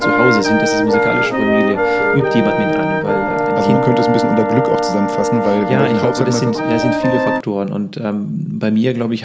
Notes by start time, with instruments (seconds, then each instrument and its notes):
0.00 tuba D4, trombone F4, horn A#4, trumpet F5
0.43 trombone D#4, tuba D#4, trumpet G5
0.86 tuba A#3, trombone D4, trumpet F5
1.21 horn G#4
1.29 tuba C4, trombone D#4, horn G4, trumpet D#5
1.73 tuba A#3, trombone D4, horn A#4, trumpet F5
1.99 tuba G#3
2.17 tuba G3, trombone D#4, trumpet G5
2.41 tuba F3
2.61 tuba D#3
3.04 tuba A#3, trombone D4, trumpet F5
6.54 tuba D#4, trombone D#4, trumpet G5
6.80 tuba D4
6.99 tuba C4, horn C5, trumpet A5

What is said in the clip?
zu Hause? Sind das ist musikalische Familie? Übt jemand mit einem? Weil, äh, ein also kind, man könnte es ein bisschen unter Glück auch zusammenfassen, weil ja, ich glaube, das sind, ja, sind viele Faktoren und ähm, bei mir, glaube ich,